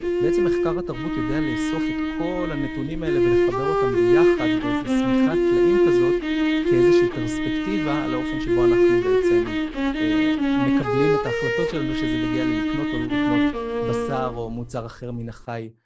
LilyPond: \new Staff \with { instrumentName = "viola" } { \time 4/4 \tempo 4 = 133 f'2 dis'2~ | dis'2~ dis'8. f'4 g'16~ | g'8. f'4 dis'8 d'8 c'4 f'16~ | f'4.~ f'16 dis'4 f'4 dis'16~ |
dis'2~ dis'8. f'4~ f'16 | fis'8 f'8 dis'8 cis'8 dis'4 cis'4 | gis'4 ais'4 dis'2~ | dis'4 d'4 ais2 | }